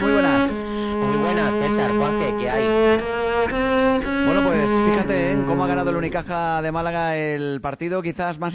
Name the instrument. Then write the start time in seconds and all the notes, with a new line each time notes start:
cello
0.00 C#4
0.48 G#3
2.50 A3
2.99 A#3
3.50 C4
4.04 C#4
4.52 G#3
5.04 C#3